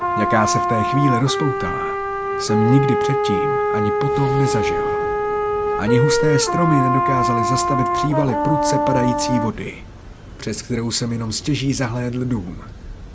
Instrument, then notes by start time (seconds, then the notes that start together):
trombone
0.00 F4
1.26 G4
2.47 G#4
5.86 A#4
6.46 F4
8.10 D#4
8.30 D4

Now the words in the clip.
jaká se v té chvíli rozpoutala, jsem nikdy předtím ani potom nezažil. Ani husté stromy nedokázaly zastavit přívaly prudce padající vody, přes kterou jsem jenom stěží zahlédl dům.